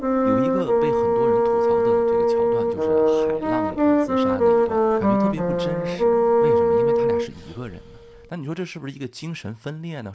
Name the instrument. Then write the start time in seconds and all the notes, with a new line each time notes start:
bassoon
0.00 C4
0.66 A#3
2.75 D#3
3.40 D#4
3.76 D4
4.06 C4
4.38 A#3
4.67 A3
5.00 G3
5.36 F3
5.97 A#3